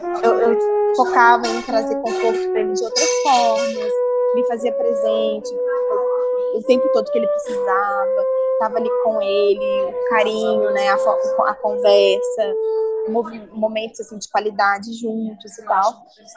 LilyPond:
\new Staff \with { instrumentName = "horn" } { \time 4/4 \tempo 4 = 145 f'8 fis'8 gis'4. fis'4 f'8 | cis'4 fis'2 b'4 | cis''4 b'2 cis''4~ | cis''4 b'2. |
c''4 d''4 b'4 c''4~ | c''4 b'4 d''4 c''4 | b'4 c''2. | b'2 a'2 | }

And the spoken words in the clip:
eu, eu focava em trazer conforto para ele de outras formas, me fazia presente o tempo todo que ele precisava, estava ali com ele, o carinho, né, a, a conversa, momentos assim de qualidade juntos e tal.